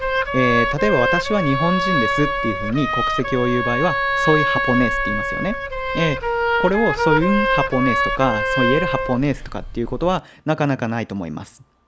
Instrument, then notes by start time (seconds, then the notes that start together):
oboe
0.00 C5
0.25 C#5
0.77 C5
1.23 C#5
2.74 D#5
3.23 C#5
5.70 C5
6.21 A#4
6.73 G#4
6.97 A#4
7.20 C5
7.70 C#5
8.19 C5